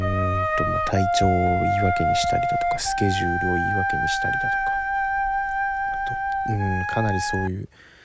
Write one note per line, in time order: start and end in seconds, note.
0.00 0.92 D#5
0.92 2.80 F5
2.83 6.56 G5
6.56 7.47 G#5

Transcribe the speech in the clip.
んと、まあ、体調を言い訳にしたりだとかスケジュールを言い訳にしたりだとか。あとうんかなりそういう